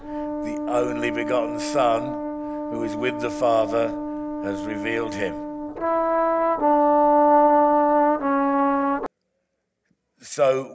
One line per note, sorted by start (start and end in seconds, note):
0.00 5.75 D4
5.76 6.59 E4
6.59 8.19 D4
8.19 9.01 C#4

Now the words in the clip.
the only begotten Son, who is with the Father, has revealed him. So